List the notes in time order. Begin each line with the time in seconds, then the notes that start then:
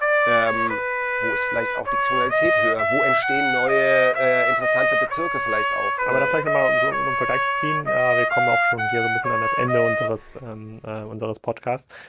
0.00 D5
0.45 C#5
0.69 B4
1.85 C#5
2.29 D#5
2.77 E5
3.21 F#5
3.68 D#5
4.15 E5
4.60 D#5
5.10 C#5
5.98 B4
6.45 D#5
6.91 C#5
7.85 D#5
8.30 F5
8.77 F#5
9.23 C#5
9.67 D#5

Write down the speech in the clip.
Ähm, wo ist vielleicht auch die Kriminalität höher? Wo entstehen neue äh, interessante Bezirke vielleicht auch? Aber da vielleicht nochmal, um, um, Vergleich zu ziehen, äh, wir kommen auch schon hier so ein bisschen an das Ende unseres, ähm, äh, unseres Podcasts.